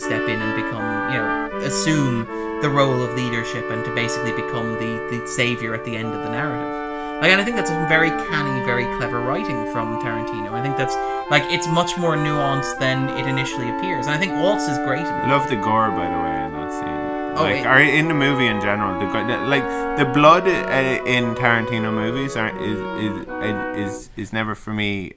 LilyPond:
<<
  \new Staff \with { instrumentName = "flute" } { \time 4/4 \tempo 4 = 80 d''2. cis''4 | d''1 | fis''2 g''4 ais''4 | a''2 g''4 a''4 |
g''2 a''4 fis''4 | a''4 g''4 fis''2 | gis''2 fis''4 e''4 | dis''8 cis''2~ cis''8 b'4 | }
  \new Staff \with { instrumentName = "oboe" } { \time 4/4 a'4 g'4 b'4 a'4~ | a'1 | d''1~ | d''2~ d''8 c''4. |
d''4 c''8 ais'8 a'2~ | a'1 | dis''4 cis''2 ais'4 | b'2 ais'4 fis'4 | }
  \new Staff \with { instrumentName = "clarinet" } { \time 4/4 fis'8 e'8 d'4 g'8 f'8 e'4 | fis'1 | a'2 d'4 g'4~ | g'4 f'4 g'4 f'4~ |
f'4 e'2 d'4~ | d'4 e'4 fis'2~ | fis'4 e'4 cis'4 fis'4~ | fis'4 gis'4 fis'8 e'8 dis'4 | }
  \new Staff \with { instrumentName = "bassoon" } { \time 4/4 d'8 cis'8 b8 a8 g4 a4 | d1 | d'2 ais8 a8 g4 | d'2 e'4 f'4 |
b4 c'4 cis'4 d'4~ | d'4 cis'4 d'2 | b4 cis'4 ais4 fis4 | b4 e4 fis4 b,4 | }
>>